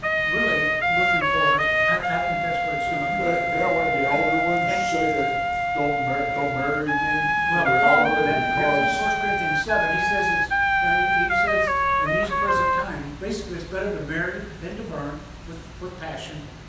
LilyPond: \new Staff \with { instrumentName = "trumpet" } { \time 4/4 \tempo 4 = 149 dis''2 f''4 cis''4 | dis''4 f''2.~ | f''1~ | f''1~ |
f''4 gis''2 f''4 | g''1 | gis''2 g''2 | f''8 dis''8 cis''4 dis''8 cis''8 c''4 | }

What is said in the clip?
really looking for a husband. I, I think that's what it's doing. But that way the older ones say that don't mar, don't marry again. Well, Paul, elderly that, that's in because- First Corinthians seven, he says it's, he says, in these present times, basically it's better to marry than to burn with, with passion.